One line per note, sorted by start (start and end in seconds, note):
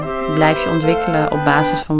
0.00 0.53 C4
0.00 0.79 G4
0.00 1.28 C5
0.00 0.79 E5
0.53 0.79 B3
0.79 1.29 A3
0.79 1.29 A4
0.79 1.32 F5
1.28 1.81 B3
1.28 1.81 D4
1.28 1.80 B4
1.28 1.83 G5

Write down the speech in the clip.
blijf je ontwikkelen op basis van